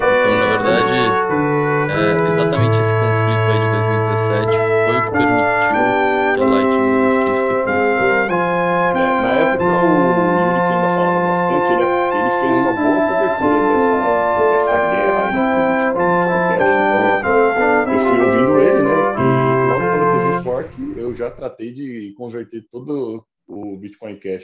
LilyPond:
<<
  \new Staff \with { instrumentName = "trumpet" } { \time 4/4 \tempo 4 = 94 d''4 cis''4 b'2 | cis''2. e''4 | f''4 g''4 e''2 | f''4 gis''4 g''4 a''4~ |
a''2~ a''8 g''8 a''4~ | a''2. g''4~ | g''4 a''4 g''4 f''4 | e''4 d''4 c''2 | }
  \new Staff \with { instrumentName = "horn" } { \time 4/4 b'4 a'2 gis'4 | a'1~ | a'4 g'2. | gis'8 ais'8 c''2.~ |
c''1 | e''4 a'4 d''2 | c''2~ c''8 b'8 a'4 | g'8 c''4 b'8 g'4 a'4 | }
  \new Staff \with { instrumentName = "trombone" } { \time 4/4 fis'2. e'4~ | e'1 | d'2 c'2~ | c'4 f'4. e'8 f'4~ |
f'1 | e'4 f'2. | e'4 f'8 e'8 d'4 c'8 d'8 | e'16 f'16 g'4 f'8 e'4 f'4 | }
  \new Staff \with { instrumentName = "tuba" } { \time 4/4 b4 fis4 d4 e4 | a,2. a4 | d'4 b4 c'2 | gis8 g8 f4 c'4 f4~ |
f2 f'4. e'8 | d'8 cis'8 d'8 c'8 ais8 a8 ais8 g8 | c'4 f4 g4 a8 b8 | c'4 g4 c4 f4 | }
>>